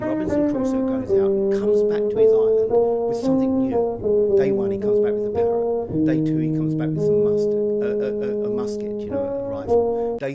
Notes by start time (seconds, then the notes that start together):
0.00 D#4
0.28 D4
0.53 C4
1.08 G3
1.60 G#3
2.15 A3
2.69 A#3
3.22 C4
3.71 A#3
4.02 G#3
4.28 G3
4.80 G#3
5.34 A#3
5.90 D#3
6.95 G#3
9.10 C#4
9.67 A#3